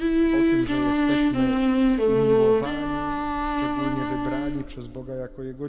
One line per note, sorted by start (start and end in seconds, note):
0.00 0.66 E4
0.67 1.33 D4
1.34 1.98 C4
1.98 2.64 A3
2.65 4.63 D4